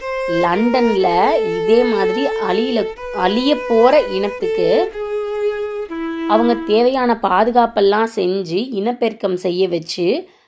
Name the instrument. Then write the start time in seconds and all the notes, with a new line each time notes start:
violin
0.00 C5
0.51 A#4
0.99 A4
2.96 B4
4.40 A4
4.93 G#4
5.88 E4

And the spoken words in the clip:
லண்டனில் இதே மாதிரி அழியில அழிய போகிற இனத்துக்கு அவங்க தேவையான பாதுகாப்பெல்லாம் செஞ்சு இனப்பெருக்கம் செய்ய வச்சு